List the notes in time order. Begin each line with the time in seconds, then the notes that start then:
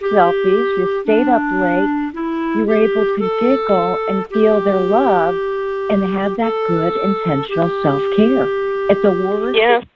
0.00 G4
1.05 D4
2.13 E4
2.66 G4
3.19 A4
4.31 G4
6.40 A4
7.48 G4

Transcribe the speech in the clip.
selfies, you stayed up late, you were able to giggle and feel their love and have that good intentional self care at the worst Yes.